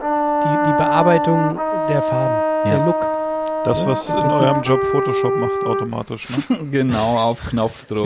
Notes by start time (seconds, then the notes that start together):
0.00 D4
1.57 D#4
4.05 D4
4.65 G4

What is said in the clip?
die, die Bearbeitung der Farben, Ja. der Look. Das, Ja, was im in eurem Job Photoshop macht, automatisch. Ne? genau, auf Knopfdruck.